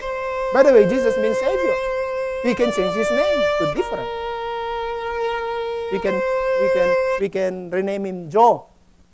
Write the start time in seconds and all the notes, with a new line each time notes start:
0.00 C5
2.60 D5
3.76 A#4
6.05 C5